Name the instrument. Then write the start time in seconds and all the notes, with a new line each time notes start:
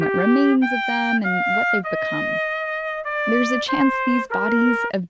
trumpet
0.00 G4
0.61 G5
1.23 F5
1.83 D#5
3.04 D5
3.67 C5
4.30 A#4